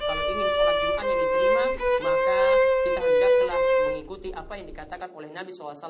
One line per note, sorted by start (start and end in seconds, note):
0.00 1.00 D5
1.01 1.76 C5
1.79 2.00 B4
2.00 3.00 C5
3.00 3.50 B4
3.50 4.00 C5